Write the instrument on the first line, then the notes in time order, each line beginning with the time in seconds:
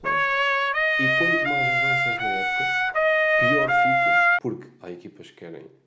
trumpet
0.04 C#5
0.73 D#5
1.45 F5
2.19 F#5
2.94 D#5
3.68 F5